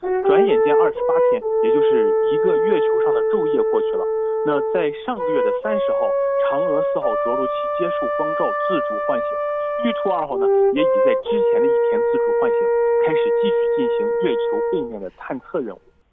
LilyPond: \new Staff \with { instrumentName = "horn" } { \time 4/4 \tempo 4 = 128 fis'8 g'8 a'4 b'4 a'4~ | a'1~ | a'2. b'4 | cis''2. d''4~ |
d''1~ | d''2 g'4 c''4 | ais'1~ | ais'1 | }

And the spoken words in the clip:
转眼间二十八天，也就是一个月球上的昼夜过去了。那在上个月的三十号，嫦娥四号着陆器接受光照自主唤醒，玉兔二号呢也已在之前的一天自主唤醒。开始继续进行月球背面的探测任务。